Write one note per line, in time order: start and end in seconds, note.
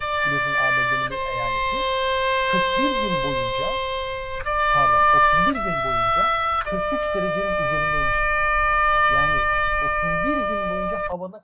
0.00 1.10 D5
1.10 4.43 C5
4.44 5.53 D5
5.53 6.64 E5
6.65 11.09 D5